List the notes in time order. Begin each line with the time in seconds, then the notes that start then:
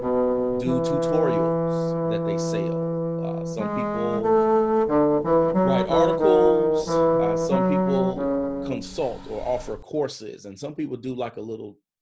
0.00 B2
0.65 E3
3.58 G#3
4.22 A3
4.87 D3
5.24 E3
5.53 F#3
5.89 E3
6.18 D#3
6.86 E3
7.49 F#3
8.14 C#3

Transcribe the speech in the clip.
do tutorials that they sell. Uh, some people write articles. Uh, some people consult or offer courses, and some people do like a little